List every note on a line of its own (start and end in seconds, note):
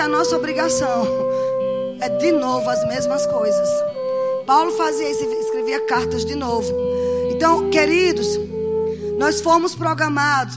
0.00 0.45 B4
0.45 1.95 C5
1.99 2.49 D5
2.49 2.95 D#5
2.95 3.94 D5
3.94 4.44 C5
4.46 6.46 A4
6.47 7.47 B4
7.47 7.97 G4
7.97 8.47 G#4
8.49 8.98 A4
8.98 9.48 G#4